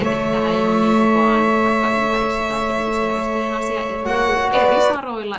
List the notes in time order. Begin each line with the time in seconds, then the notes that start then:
0.00 A3 A4 C#5 E5
4.04 A#3 F#4 F#5
4.51 B3 B4 D5